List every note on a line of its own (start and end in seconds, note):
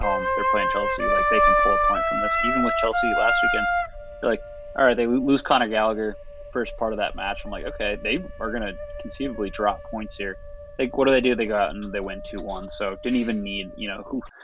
0.02 0.99 C5
0.99 1.94 D5
1.94 2.90 E5
2.92 3.86 F5
3.86 14.27 D5